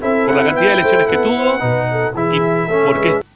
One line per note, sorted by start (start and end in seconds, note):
0.00 0.51 C4
0.00 1.59 E4
0.00 0.54 A4
0.00 0.28 E5
0.28 0.54 F#5
0.51 0.78 B3
0.51 0.81 B4
0.51 1.06 G5
0.81 1.09 A3
0.81 1.06 C5
1.06 1.61 B3
1.06 1.33 A4
1.06 2.14 F#5
1.36 1.60 C5
1.59 2.14 B2
1.59 2.12 D#4
1.59 1.86 B4
1.91 2.14 A4
2.14 2.67 E3
2.14 2.69 E4
2.14 2.67 G#4
2.14 3.22 E5
2.67 2.94 A3
2.67 3.22 C#4
2.67 2.94 A4
2.94 3.21 G#3
2.94 3.20 B4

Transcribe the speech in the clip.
por la cantidad de lesiones que tuvo y porque,